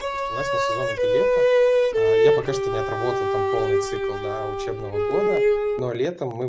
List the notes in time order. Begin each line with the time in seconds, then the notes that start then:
0.00 C#5
0.97 B4
1.93 A4
2.45 G4
4.90 G#4